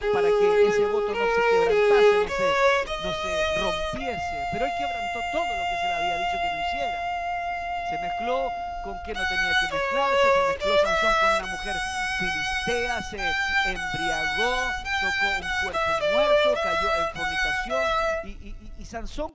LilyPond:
\new Staff \with { instrumentName = "violin" } { \time 4/4 \tempo 4 = 105 gis'2 ais'4 gis'4 | cis''4 dis''2 f''4~ | f''1~ | f''1 |
fis''4 cis''4. d''8 e''4 | fis''2. g''4 | fis''2 g''4 fis''8 e''8 | d''4 e''4 fis''4 e''4 | }